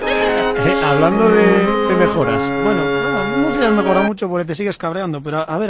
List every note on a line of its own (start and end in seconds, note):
0.00 0.56 C4
0.00 0.55 D#4
0.00 1.09 G#4
0.00 0.28 G#5
0.28 0.54 F#5
0.54 1.62 C#4
0.54 1.11 C#4
0.54 1.08 F5
1.10 1.65 F#3
1.10 1.64 A#4
1.10 2.20 D#5
1.62 2.18 G#3
1.62 2.17 C4
1.62 4.08 G#4
2.18 3.54 C#3
2.18 3.82 C#4
2.18 3.84 F5
3.57 4.08 C#4
3.82 4.08 D#4
3.82 4.08 G5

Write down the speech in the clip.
Eh, hablando de, de mejoras. Bueno, ah, no sé si has mejorado mucho porque te sigues cabreando, pero a ver,